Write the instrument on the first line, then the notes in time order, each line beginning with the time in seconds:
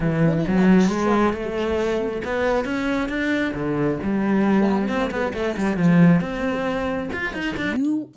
cello
0.00 E3
0.47 F#3
0.88 G#3
1.33 A3
2.24 B3
2.64 C#4
3.08 D4
3.53 D3
4.02 G3
4.88 C4
5.10 B3
5.33 A3
5.56 G3
5.76 F3
6.20 C4
7.12 F4
7.33 D#4
7.56 D4